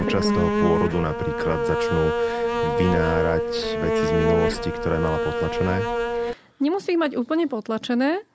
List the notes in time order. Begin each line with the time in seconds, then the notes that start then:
0.00 G#3
0.90 A#3
3.61 A3
4.53 A#3